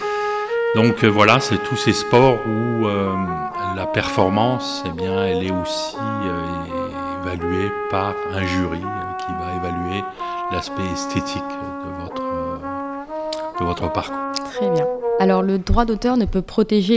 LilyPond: \new Staff \with { instrumentName = "trombone" } { \time 4/4 \tempo 4 = 124 gis'4 ais'4 gis'2~ | gis'2~ gis'16 f'8 fis'8 f'8 dis'16~ | dis'16 cis'2 ais4 dis'8.~ | dis'16 cis'4. c'8 cis'4 gis'8.~ |
gis'4~ gis'16 cis'4 fis'4.~ fis'16~ | fis'4 f'4 cis'2~ | cis'4 c'4 cis'4 dis'4 | f'8 dis'8 cis'4 b4 ais4 | }